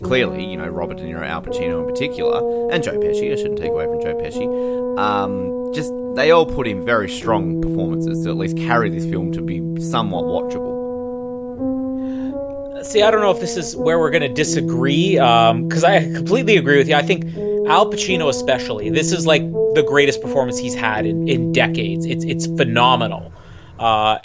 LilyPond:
\new Staff \with { instrumentName = "tuba" } { \time 4/4 \tempo 4 = 83 fis2 b4 ais4 | gis4 ais4 b2~ | b2 e2~ | e2 b2 |
c'4 cis'4 ais4 b4 | e1 | gis4 b4 e4 a4 | b4 e2. | }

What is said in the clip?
clearly, you know, Robert De Niro, Al Pacino in particular, and Joe Pesci, I shouldn't take away from Joe Pesci, um, just they all put in very strong performances to at least carry this film to be somewhat watchable. See, I don't know if this is where we're going to disagree because um, I completely agree with you. I think Al Pacino especially. This is like the greatest performance he's had in, in decades. It's it's phenomenal. Uh,